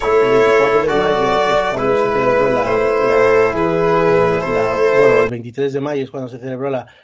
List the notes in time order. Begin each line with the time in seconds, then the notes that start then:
0.00 A3 E4 A4 C#5
0.87 F#3 F#4 D5
1.75 G#3 E4 B4
2.65 A3 C5
3.09 A4
3.53 E3 G#4 B4
4.40 A3 A4 C5